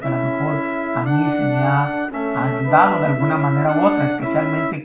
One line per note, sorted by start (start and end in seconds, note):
0.00 1.02 C#4
0.00 1.06 E4
0.00 4.72 A4
0.00 1.05 E5
1.02 2.07 D4
1.02 2.09 D4
1.02 2.11 F#5
2.09 2.63 A3
2.09 2.62 C#4
2.09 3.67 E5
2.63 3.16 B3
2.63 3.17 D4
3.17 3.68 C#4
3.17 3.69 E4
3.67 4.18 D4
3.67 4.21 D4
3.67 4.20 F#5
4.18 4.71 C#4
4.18 4.72 E4
4.18 4.72 E5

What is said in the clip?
que a lo mejor a mí se me ha ayudado de alguna manera u otra, especialmente